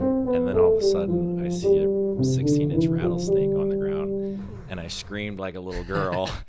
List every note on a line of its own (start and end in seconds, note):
0.00 0.25 C4
0.25 0.53 B3
0.53 0.80 A3
0.80 1.07 G3
1.07 1.62 F3
1.62 2.17 G3
2.17 2.42 C3
2.42 2.69 D3
2.73 3.00 E3
3.02 3.26 F3
3.26 4.35 G3